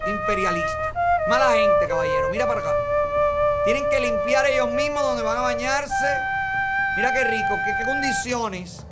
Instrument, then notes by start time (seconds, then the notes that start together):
flute
0.00 D#5
0.94 F5
1.18 D#5
1.39 D5
1.89 C5
2.35 D5
5.88 G5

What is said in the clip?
imperialista. Mala gente, caballero. Mira para acá. Tienen que limpiar ellos mismos donde van a bañarse. Mira qué rico, qué, condiciones